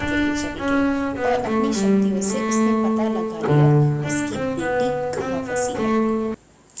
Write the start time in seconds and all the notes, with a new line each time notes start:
0.00 D4
0.58 C#4
1.15 B3
1.46 A3
1.74 G3
2.29 A3
3.47 D3
4.03 D4
4.34 C4
4.59 B3
5.20 C4
5.46 B3
5.77 A3